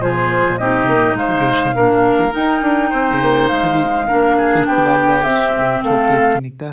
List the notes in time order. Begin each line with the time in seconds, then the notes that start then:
0.00 F3 F4 G#4 C5
0.57 C4 D#4 G4 D#5
0.87 A#3
1.14 G#3 C5 F5
1.74 A#3 D4 A#4
2.31 D#4 G5
2.61 D4
2.89 C4 C5
3.21 A#3
3.47 G#3 F5
4.06 A#3 D4 A#4
4.37 G#4
4.65 B3 G4 G5
5.23 C4 E5
5.83 A3 A4 F5